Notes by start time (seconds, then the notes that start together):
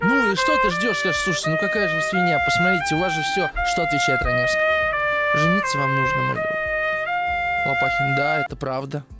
0.00 A#4
0.37 C5
0.70 D5
1.42 D#5
2.12 F5
2.80 G5
3.55 F5
4.24 D#5
4.92 D5
5.63 C5
6.35 D#5
7.06 F5